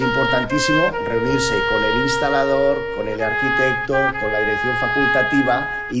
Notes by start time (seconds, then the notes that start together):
0.00 A#4
0.49 C5
0.92 A#4
3.19 G#4
3.92 G4
4.12 G#4